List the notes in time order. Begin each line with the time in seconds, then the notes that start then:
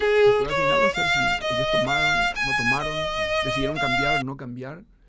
0.00 G#4
0.49 C#5
0.93 F5
1.41 D#5
1.86 F5
2.35 G#5
2.79 D#5
3.75 F5